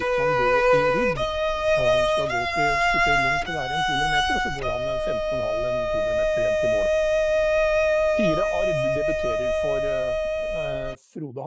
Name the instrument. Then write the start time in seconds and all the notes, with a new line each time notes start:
violin
0.00 B4
1.16 D#5
2.29 F5
3.46 F#5
4.62 D#5